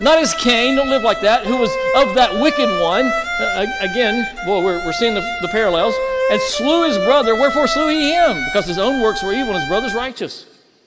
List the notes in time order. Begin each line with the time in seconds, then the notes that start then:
0.00 E5
1.44 C5
2.18 D5
2.91 E5
3.24 F5
3.60 G5
4.36 F5
5.78 C5
6.52 D5
7.22 E5
7.93 F#5
8.67 G5